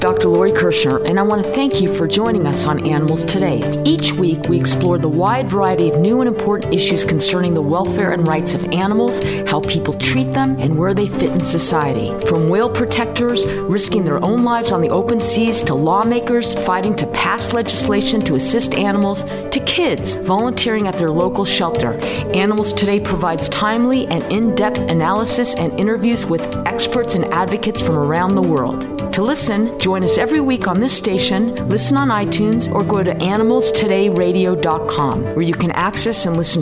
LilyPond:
\new Staff \with { instrumentName = "tuba" } { \time 4/4 \tempo 4 = 54 a4. g8 f8 e8 d4 | c4 a4 g4 f4 | g4 c4 c'8 ais8 a4 | g8 f8 ais2. |
c'4 cis'4 fis4 b8 ais8 | gis4 cis'4 b2 | ais4 b8 c'8 cis'4 a8 fis8 | b8 b,8 e4 a2 | }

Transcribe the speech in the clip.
Dr. Lori Kirschner, and I want to thank you for joining us on Animals Today. Each week, we explore the wide variety of new and important issues concerning the welfare and rights of animals, how people treat them, and where they fit in society. From whale protectors risking their own lives on the open seas to lawmakers fighting to pass legislation to assist animals to kids volunteering at their local shelter. Animals Today provides timely and in depth analysis and interviews with experts and advocates from around the world. To listen, join us every week on this station, listen on iTunes, or go to animalstodayradio.com, where you can access and listen